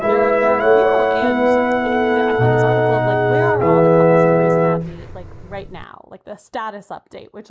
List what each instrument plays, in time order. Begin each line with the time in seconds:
0.00 tuba G#3, trombone E4, horn B4, trumpet E5
0.59 tuba A3, horn C#5, trumpet F#5
1.21 tuba B3, horn B4
1.82 horn A4
2.38 tuba B2, trombone D#4
3.04 horn G#4
3.60 tuba E3, trombone B3, trumpet E5